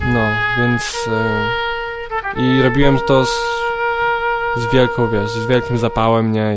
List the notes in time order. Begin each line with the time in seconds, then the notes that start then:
0.00 G#4
0.93 A#4
2.10 A4
2.23 G4
2.34 A4
2.80 A#4